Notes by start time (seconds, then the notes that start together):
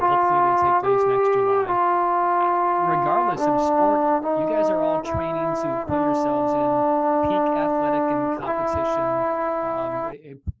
0.00 F4
0.83 G4
1.67 F4
3.37 D4
4.21 D#4
5.04 E4
5.87 D4
8.45 E4